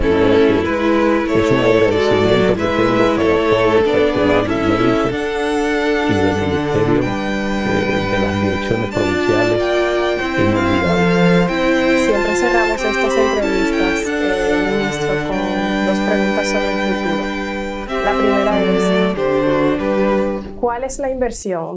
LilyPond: <<
  \new Staff \with { instrumentName = "violin" } { \time 4/4 \tempo 4 = 94 a'4 b'4 cis''4 d''4 | e''4 cis''4 d''4 e''4 | fis''2. g''4~ | g''2 a''4 g''4~ |
g''8 f''4. g''4 a''4 | g''8 b''8 a''8 g''8 fis''2 | g''1 | e''4 d''4 c''4 b'4 | }
  \new Staff \with { instrumentName = "violin" } { \time 4/4 e'2 a'2 | b'4 a'4. gis'8 a'4~ | a'2. b'4~ | b'2 d''2 |
c''1~ | c''4 a'2. | b'1 | g'4 a'4 g'8 fis'8 g'4 | }
  \new Staff \with { instrumentName = "viola" } { \time 4/4 cis'4 e'2 fis'4 | e'2 d'4 e'4 | d'1~ | d'2 f'2 |
e'4 a'4 e'4 f'4 | g'4 e'4 d'2~ | d'1 | c'4. a8 d'2 | }
  \new Staff \with { instrumentName = "cello" } { \time 4/4 a4 gis4 a4 gis8 fis8 | gis4 a4 b4 cis'4 | d'2 d4 g4~ | g2 d'4 ais4 |
c'4 f4 c'4 f'4 | c'4 cis'4 d'4 d4 | g1 | c'4 fis4 d4 g4 | }
>>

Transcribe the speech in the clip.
de manera que es un agradecimiento que tengo para todo el personal médico y del ministerio, de las direcciones provinciales, inolvidable. Siempre cerramos estas entrevistas, eh, ministro, con dos preguntas sobre el futuro. La primera es, ¿Cuál es la inversión